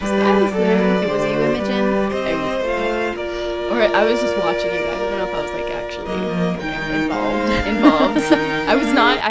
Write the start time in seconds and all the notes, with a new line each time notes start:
0.00 G3 G4 B4 D5
0.51 F#3 A4
0.78 B4
1.05 D3 G4 C5
1.31 F#4
1.58 G3 G4 B4
2.09 C4 C5 D#5
2.60 A3 F4
2.67 F5
3.15 A#3 A#4 D5
6.05 F#3 A#3 D#5
6.28 F3
6.59 D#3 D#4 G5
7.09 G#3 C5 F5
7.62 A#3 D4 A#4
8.15 D#3 D#4 G5
8.65 A#3 D4 F5
8.94 G#4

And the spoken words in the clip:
was there. I was there. It was you, Imogen. I was. Yep. Or I was just watching you guys. I don't know if I was like actually there Involved. involved. I was not. I